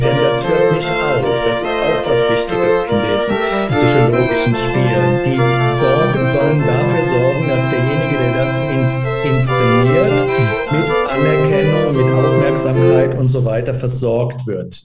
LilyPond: <<
  \new Staff \with { instrumentName = "violin" } { \time 4/4 \tempo 4 = 146 d''4 c''4 f''4 d''4 | dis''4 d''4 c''4 d''4 | e''4 f''4 g''4 a''4~ | a''4 f''4 g''2 |
a''2 g''2~ | g''2 e''4 f''4 | e''8 f''8 g''4 f''4 e''4 | d''4 c''2 a'4 | }
  \new Staff \with { instrumentName = "viola" } { \time 4/4 ais'4 a'4 c''4 ais'4 | c''4 ais'4 a'4 ais'4~ | ais'4 a'4 c''2~ | c''4 d''2 c''4~ |
c''1~ | c''2. d''4 | c''2~ c''8 d''8 c''4 | b'4 g'2 f'4 | }
  \new Staff \with { instrumentName = "horn" } { \time 4/4 f'1~ | f'1 | g'4 f'4 e'4 f'4~ | f'2. e'4 |
f'2 e'2~ | e'2 a'4 g'4~ | g'4. a'16 ais'16 a'4 g'4~ | g'8 f'8 e'2 c'4 | }
  \new Staff \with { instrumentName = "bassoon" } { \time 4/4 ais4 f4 a4 ais4 | a4 ais4 f4 ais4 | a8 g8 d'4 c'8 ais8 a8 g8 | f4 ais8 a8 ais8 g8 c'8 ais8 |
a8 g8 f4 c'2~ | c'2. b4 | c'8 d'8 e'4 a8 b8 c'4 | g4 c2 f4 | }
>>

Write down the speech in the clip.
Denn das hört nicht auf. Das ist auch was Wichtiges in diesen psychologischen Spielen. Die sorgen, sollen dafür sorgen, dass derjenige, der das ins inszeniert, hm. mit Anerkennung, mit Aufmerksamkeit und so weiter versorgt wird.